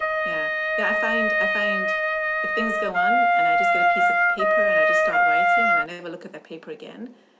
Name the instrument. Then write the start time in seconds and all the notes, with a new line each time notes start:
trumpet
0.00 D#5
2.93 F5
4.38 D#5
5.12 F5